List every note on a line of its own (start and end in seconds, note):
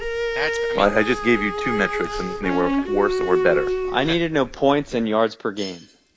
0.00 0.81 A#4
0.82 2.43 G#4
2.43 2.84 C#4
2.85 4.07 F#4